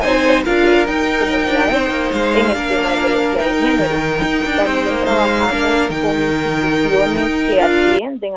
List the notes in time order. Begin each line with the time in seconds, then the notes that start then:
0.00 C4 D#4 C5 G#5
0.43 D4 F4 A#4 F5
0.86 D#4 G5
1.48 D4
1.71 C4 C5
1.90 A#3
2.12 G#3 F5
2.54 A#3 D4 A#4
3.38 D#4 G5
3.79 D#3
4.22 D#4
4.45 D4
4.64 C4 C5
4.86 A#3
5.05 G#3 F5
5.49 A#3 D4 A#4
5.89 D#3 D#4 G5
7.17 D#4
7.58 D4 F4 F5